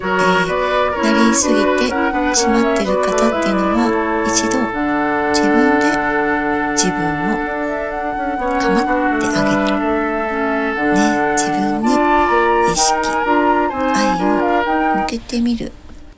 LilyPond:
<<
  \new Staff \with { instrumentName = "flute" } { \time 4/4 \tempo 4 = 127 cis''4 d''4 cis''4 b'4 | fis''4. e''8 d''4 e''8 d''8 | cis''2 fis''2~ | fis''1~ |
fis''16 e''8 fis''2. e''16~ | e''2~ e''8. fis''4~ fis''16~ | fis''4 a''4 ais''4 g''8 gis''8 | ais''4 gis''4. f''8 g''4 | }
  \new Staff \with { instrumentName = "oboe" } { \time 4/4 ais'4 b'4 ais'4 b'4 | ais'8 b'8 cis''4 b'2 | a'1~ | a'1~ |
a'4.~ a'16 cis''4 fis'4 b'16~ | b'8. a'2.~ a'16~ | a'4 d''2 ais'4~ | ais'4 c''4 ais'2 | }
  \new Staff \with { instrumentName = "clarinet" } { \time 4/4 fis'2 e'4 fis'4 | e'8 d'8 cis'4 fis'4 e'4~ | e'2 d'2~ | d'1~ |
d'4.~ d'16 cis'4 d'4~ d'16~ | d'4.~ d'16 cis'4 d'4~ d'16~ | d'4 f'2 dis'4 | f'4 dis'4 f'4 dis'4 | }
  \new Staff \with { instrumentName = "bassoon" } { \time 4/4 fis4 b4 cis'4 d'4 | cis'8 b8 ais4 b8 a8 gis4 | a4 a,4 d2~ | d2.~ d8. d'16~ |
d'4~ d'16 cis'8 b8 ais8 b8 a8 g16~ | g8. a2 d4~ d16~ | d4 d'4 ais4 dis'4 | d'4 c'4 d'4 dis'4 | }
>>